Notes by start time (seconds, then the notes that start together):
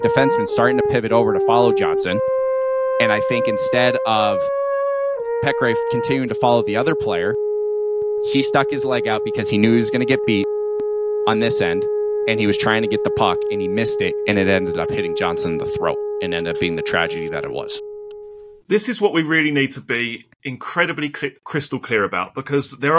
0.00 A#4
0.48 G#4
1.06 G4
2.08 C5
4.13 C#5
5.16 A#4
6.21 G#4